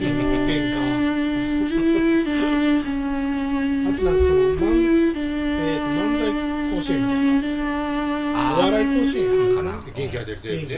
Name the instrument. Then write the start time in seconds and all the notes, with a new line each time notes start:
viola
0.00 D4
1.70 E4
2.25 D4
2.84 C#4
3.98 F#4
4.58 E4
5.14 D4
6.85 C#4
7.42 D4
8.56 C#4
9.13 F#4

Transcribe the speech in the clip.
喧嘩は。あとなんかその漫,、えー、と漫才甲子園みたいなお笑い甲子園やったかな。元気が出るテレビで。